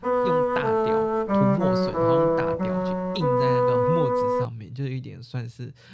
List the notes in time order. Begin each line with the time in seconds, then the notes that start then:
0.02 B3
0.61 A3
1.27 G3
1.58 F#3
1.92 E3
2.58 F#3
3.19 B3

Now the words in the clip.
用大雕涂墨水，然后用大雕去印在那个墨纸上面，就有一点算是